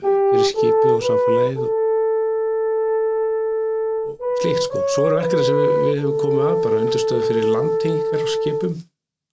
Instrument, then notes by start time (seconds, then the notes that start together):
horn
0.02 G4
0.54 A4
1.00 B4
1.54 A4
4.19 B4
4.70 C#5
5.19 B4
5.97 A4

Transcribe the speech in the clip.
fyrir skipið og samfélagið og slíkt sko. Svo eru verkefni sem við, við hefum komið að bara undirstöðu fyrir landtingar og skipum